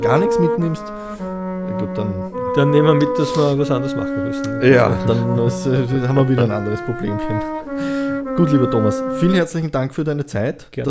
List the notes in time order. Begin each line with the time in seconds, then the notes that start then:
0.00 A#3
0.58 G#3
1.18 F#3
2.31 B3
3.55 C#4
4.69 F#3
5.86 F#4
6.46 F4
7.05 D#4
7.65 C#4
8.23 C4